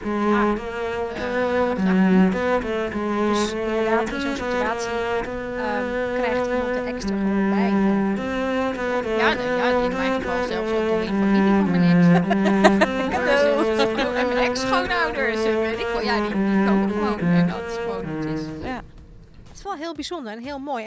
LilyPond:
\new Staff \with { instrumentName = "cello" } { \time 4/4 \tempo 4 = 103 gis4 ais4 b4 fis4 | b8 a8 gis4 a4 cis'8 b8 | ais4 b2. | g2 c'4 b8 a8 |
b4 c'8 b8 a4 g4 | f4 g4 c'8 b8 a4 | b4 c'8 ais8 a4 ais8 gis8 | g4 gis8 f8 ais4 dis4 | }